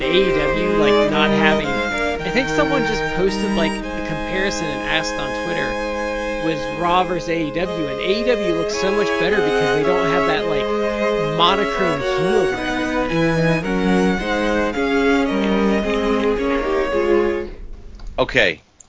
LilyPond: <<
  \new Staff \with { instrumentName = "violin" } { \time 4/4 \tempo 4 = 110 c''4. d''8 dis''4 f''4 | g''2 ais''4 gis''4~ | gis''1~ | gis''2 dis''2 |
gis''4 fis''4 e''4 dis''4~ | dis''4 e''4 fis''2 | gis''4 fis''2 f''4 | dis''2 cis''2 | }
  \new Staff \with { instrumentName = "violin" } { \time 4/4 g'4 gis'4 ais'4 c''8 ais'8~ | ais'2. c''4~ | c''1~ | c''1 |
cis''4 dis''4 cis''4 c''4~ | c''4 cis''2 b'4~ | b'4 ais'4 c''4 gis'4 | ais'4 gis'4. g'8 gis'4 | }
  \new Staff \with { instrumentName = "viola" } { \time 4/4 dis'2.~ dis'8 d'8 | dis'1~ | dis'1~ | dis'2 gis'2~ |
gis'1~ | gis'2 fis'4 dis'4 | e'8 dis'8 cis'4 dis'4 cis'4~ | cis'4 c'4 cis'8 dis'8 f'4 | }
  \new Staff \with { instrumentName = "cello" } { \time 4/4 c'8 ais8 gis4 g4 gis8 ais8 | dis2 g4 gis4~ | gis1~ | gis1 |
e'4 c'4 cis'4 gis4~ | gis4 cis'8 b8 ais4 b4 | e4 fis4 gis4 cis'4 | g4 gis4 ais4 gis4 | }
>>